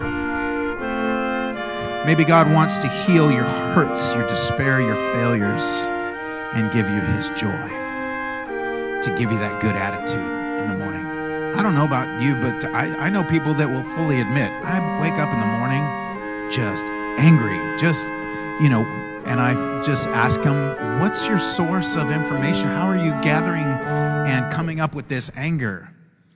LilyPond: <<
  \new Staff \with { instrumentName = "clarinet" } { \time 4/4 \tempo 4 = 78 ais'4 c''4 d''4 dis''4~ | dis''4 d''4 dis''4 f''4 | g''2 gis''4 g''4 | f''2 g''2~ |
g''2 gis''4 ais''4~ | ais''4 gis''2.~ | gis''4 e''2 fis''4~ | fis''4 e''2 fis''4 | }
  \new Staff \with { instrumentName = "trumpet" } { \time 4/4 f'2. g'4 | f'2 c''4 ais'4~ | ais'2 c''4 g'4 | c''4 ais'2.~ |
ais'2 c''4 cis''4~ | cis''4 c''2.~ | c''4 cis''4. b'8 a'4 | b'2 a'2 | }
  \new Staff \with { instrumentName = "clarinet" } { \time 4/4 d'4 c'4 ais2 | c'4. ais8 g'4 f'4 | dis'1~ | dis'4 d'4 dis'2~ |
dis'2. ais4~ | ais4 dis'2.~ | dis'4 gis'4 g'4 fis'8 e'8 | d'2 cis'4 a4 | }
  \new Staff \with { instrumentName = "double bass" } { \time 4/4 ais4 a4 gis4 g4 | a4 ais4 c'4 d'4 | dis'4 d'4 c'4 ais4 | gis4 ais4 dis2~ |
dis4 dis'4 c'4 g4~ | g4 gis2.~ | gis4 cis'4 a4 d'8 cis'8 | b8 a8 g4 a4 d4 | }
>>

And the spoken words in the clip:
Maybe God wants to heal your hurts, your despair, your failures, and give you his joy, to give you that good attitude in the morning. I don't know about you, but I, I know people that will fully admit I wake up in the morning just angry, just, you know, and I just ask them, What's your source of information? How are you gathering and coming up with this anger?